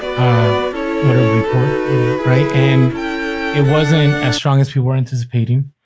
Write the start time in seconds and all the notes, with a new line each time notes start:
0.00 B3 F#4 B4 D5
0.71 C#4 E4 A4 C#5
1.46 D#4 F#4 B4
2.17 E4 G#4
2.91 C#4 A4 G5
3.64 D4 F#5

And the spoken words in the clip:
uh, whatever report, Mhm. right? And it wasn't as strong as people were anticipating.